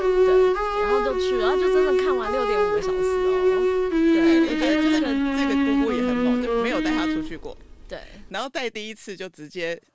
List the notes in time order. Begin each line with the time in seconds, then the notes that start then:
0.00 F#4
0.54 G#4
1.10 F#4
2.23 G#4
2.81 F#4
3.91 E4
4.49 D#4
5.03 C#4
5.87 B3
6.46 A#3
6.70 D#4